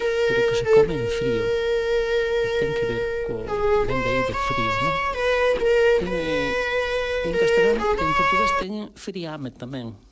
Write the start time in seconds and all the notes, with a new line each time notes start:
0.00 A#4
0.65 A4
0.88 A#4
3.47 G#4
3.89 C5
4.33 C#5
5.14 B4
5.60 A#4
6.05 B4
7.33 A#4
7.79 G#4
7.97 C#5